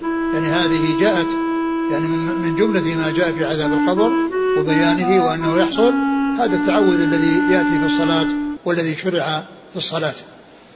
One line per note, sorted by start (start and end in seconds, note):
0.01 3.58 E4
3.58 3.93 D4
3.93 4.29 E4
4.29 4.64 F#4
4.64 4.98 D4
4.98 5.33 B3
5.37 5.70 E4
5.70 6.42 C#4
6.44 8.57 D4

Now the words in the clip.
يعني هذه جاءت يعني من جملة ما جاء في عذاب القبر وبيانه وأنه يحصل هذا التعوذ الذي يأتي في الصلاة والذي شرع في الصلاة.